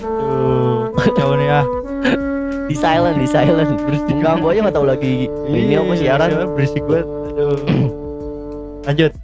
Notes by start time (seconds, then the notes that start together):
0.00 A3
0.91 B3
1.82 C#4
2.73 D4
4.57 D3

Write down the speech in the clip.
aduh kacau nih ah. Di silent, di silent. berisik. Mengganggu aja nggak tahu lagi ini apa Iya, siaran. berisik banget. Aduh. Lanjut.